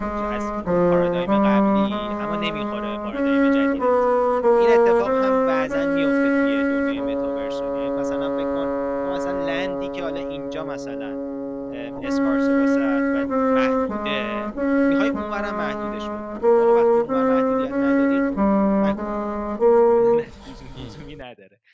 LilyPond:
\new Staff \with { instrumentName = "bassoon" } { \time 4/4 \tempo 4 = 95 gis4 f4 g4 gis4~ | gis4 cis'4 b4 ais4 | c'4 cis'2 cis4~ | cis1~ |
cis2. cis'4~ | cis'4 c'4 gis4 cis'4 | gis2 ais4 c'4 | cis'4 g4 gis4 ais4 | }